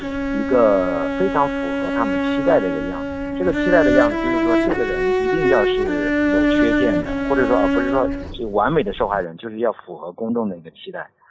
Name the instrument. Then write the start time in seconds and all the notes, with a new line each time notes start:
cello
0.00 C#4
3.53 D4
4.10 E4
4.72 F#4
5.86 D4
7.04 C#4